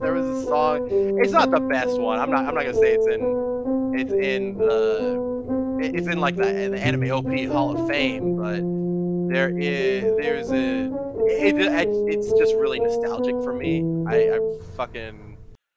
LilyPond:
\new Staff \with { instrumentName = "tuba" } { \time 4/4 \tempo 4 = 132 c'4 b4 g4 c'4 | b4 c'8 b8 a4 b4 | c'4 g4 a4 b4 | c'4 f4 g4 c4 |
c'8 d'8 e'8 c'8 f2~ | f4. g8 a8 ais8 c'4 | cis'8 a8 d'4 gis4 a4 | ais4 b4 e4 a4 | }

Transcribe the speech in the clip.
There was a song. It's not the best one. I'm not. I'm not gonna say it's in. It's in the it's in like the the anime OP Hall of Fame, but there is there's a it, it it's just really nostalgic for me. I I fucking